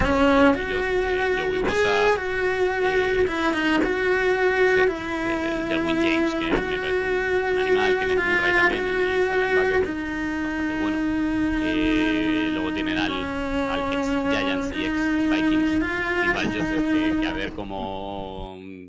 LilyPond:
\new Staff \with { instrumentName = "cello" } { \time 4/4 \tempo 4 = 110 cis'4 fis'2 gis'4 | fis'2 e'8 dis'8 fis'4~ | fis'4 e'2. | fis'2. f'4 |
fis'2 dis'2~ | dis'1 | cis'2. dis'4~ | dis'4 f'4 dis'2 | }